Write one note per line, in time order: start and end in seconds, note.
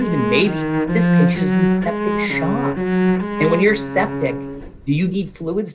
0.00 0.45 G#3
0.45 0.87 D#3
0.87 1.34 F3
1.36 1.82 F#3
1.84 2.29 G#3
2.29 2.75 C#3
2.75 3.20 F#3
3.20 3.66 G#3
3.68 4.60 C#3